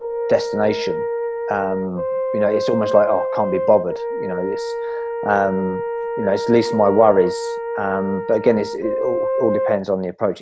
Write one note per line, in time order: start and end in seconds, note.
0.00 1.95 A#4
1.95 3.88 C5
3.88 8.80 A#4
8.80 9.79 C5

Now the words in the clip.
destination. Um, you know, it's almost like oh, can't be bothered. You know, it's um, you know, it's least my worries. Um, but again, it's, it all, all depends on the approach.